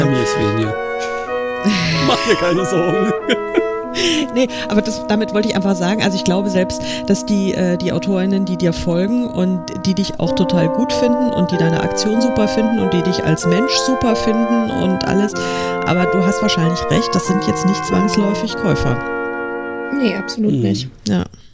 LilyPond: <<
  \new Staff \with { instrumentName = "trumpet" } { \time 4/4 \tempo 4 = 94 dis''4 fis''4 dis''4 cis''4 | dis''4 e''4 fis''2~ | fis''1~ | fis''1~ |
fis''2 g''2~ | g''4 f''8 g''2~ g''8 | f''2 dis''8 cis''8 c''4~ | c''4 ais'2. | }
  \new Staff \with { instrumentName = "horn" } { \time 4/4 b'4 cis''4 b'4 gis'8 ais'8 | b'1~ | b'1~ | b'1 |
c''4 d''4 b'4 c''4 | g'4 c''4 d''4 c''8 g'8 | a'4 c''4 ais'2 | a'4 f'2. | }
  \new Staff \with { instrumentName = "trombone" } { \time 4/4 gis'4 fis'2 e'4 | fis'4 e'2 dis'4~ | dis'1~ | dis'1 |
d'2. dis'4 | e'4 f'2 e'4 | c'4 f'2 fis'4 | f'8 dis'8 cis'2. | }
  \new Staff \with { instrumentName = "tuba" } { \time 4/4 gis4 ais4 b4 cis'4 | b8 a8 gis8 a8 b2~ | b1~ | b1 |
c'4 b4 g4 c'4 | ais4 a4 ais4 c'4 | f4 a4 ais4 dis4 | f4 ais2. | }
>>